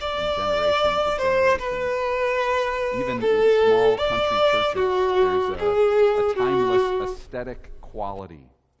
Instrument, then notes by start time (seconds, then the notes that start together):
violin
0.00 D5
1.18 C5
1.58 B4
3.21 A4
3.97 D5
4.75 F#4
5.59 G#4
6.35 F#4